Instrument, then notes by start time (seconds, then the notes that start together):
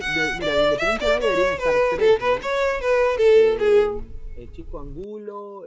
violin
0.00 F#5
0.41 D5
0.78 E5
1.00 D5
1.20 C#5
1.58 B4
1.99 A4
2.19 B4
2.42 C#5
2.81 B4
3.17 A4
3.59 G#4